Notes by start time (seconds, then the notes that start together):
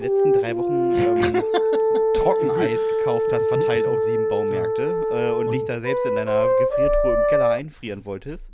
0.00 G4
0.46 F4
1.38 A4
5.82 B4
6.25 C5
6.70 D5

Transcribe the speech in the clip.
letzten drei Wochen ähm, Trockeneis gekauft hast, verteilt auf sieben Baumärkte äh, und, dich da selbst in deiner Gefriertruhe im Keller einfrieren wolltest.